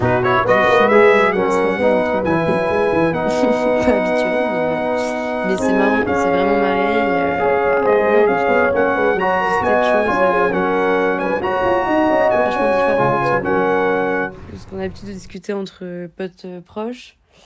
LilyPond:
<<
  \new Staff \with { instrumentName = "trumpet" } { \time 4/4 \tempo 4 = 134 b'8 cis''8 dis''4 e''4 fis''4~ | fis''4 gis''2 fis''4~ | fis''1~ | fis''8 gis''4 f''2~ f''8~ |
f''4. dis''4 f''4 fis''8~ | fis''8 ais''4 gis''2 fis''8~ | fis''4 gis''8 ais''2 gis''8~ | gis''2 fis''2 | }
  \new Staff \with { instrumentName = "horn" } { \time 4/4 fis'4 b'2 ais'4 | b'1~ | b'1~ | b'8 gis'2.~ gis'8~ |
gis'8 cis''4 c''4 cis''4. | b'8 cis''8 ais'8 dis''4 cis''8 gis'8 ais'8~ | ais'4 b'8 cis''4 dis''4. | cis''4. b'8 ais'2 | }
  \new Staff \with { instrumentName = "trombone" } { \time 4/4 dis'8 e'8 fis'4 gis'4 cis'4 | dis'4 e'2 dis'4~ | dis'1~ | dis'4. cis'2~ cis'8~ |
cis'8 gis'2. cis'8~ | cis'8 fis'2 f'4 cis'8~ | cis'4. fis'2~ fis'8~ | fis'4 f'4 cis'2 | }
  \new Staff \with { instrumentName = "tuba" } { \time 4/4 b,4 b8 ais8 gis4 fis4 | b4 e8 fis8 gis8 e8 b4~ | b1~ | b8 c'4 cis'2~ cis'8~ |
cis'4. gis4 cis'8 b8 ais8 | gis8 fis4 b4 cis'4 fis8~ | fis4. fis'8 f'8 dis'8 cis'8 b8 | cis'4 cis4 fis2 | }
>>